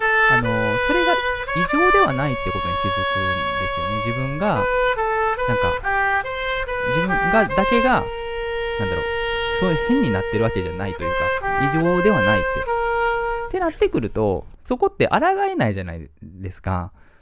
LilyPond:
\new Staff \with { instrumentName = "oboe" } { \time 4/4 \tempo 4 = 142 a'4 b'2~ b'8 cis''8 | d''4 cis''2.~ | cis''2~ cis''8. b'4 a'16~ | a'8. b'4 g'4 c''4 b'16~ |
b'8. g'4 c''4 ais'4~ ais'16~ | ais'1~ | ais'2 c''4 g'4 | c''2 ais'2 | }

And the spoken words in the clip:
あのそれが異常ではないってことに気づくんですよね。自分が、なんか、自分が、だけが、なんだろう、そういう変になってるわけじゃないというか、異常ではないって。ってなってくると、そこって抗えないじゃないですか。